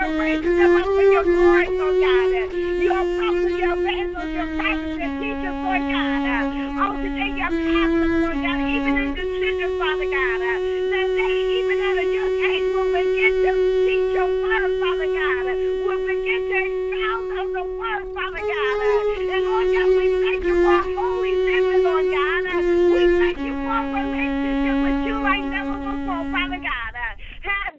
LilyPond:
\new Staff \with { instrumentName = "viola" } { \time 4/4 \tempo 4 = 72 dis'8 f'8 g'8 f'8 fis'4 f'4~ | f'4 dis'4 cis'2~ | cis'4 e'4 cis'4 fis'4~ | fis'1~ |
fis'1~ | fis'2 gis'4 fis'4~ | fis'8 f'8 fis'2 f'4 | cis'1 | }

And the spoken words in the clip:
and raising them up for your glory, Lord God. Your apostles, your evangelists, your prophets, your teachers, Lord God. On today, your pastors, Lord God, even in the children, Father God, that they, even at a young age, will begin to teach your word, Father God, will begin to expound on the word, Father God. And Lord God, we thank you for a holy living, Lord God. We thank you for a relationship with you like never before, Father God. Have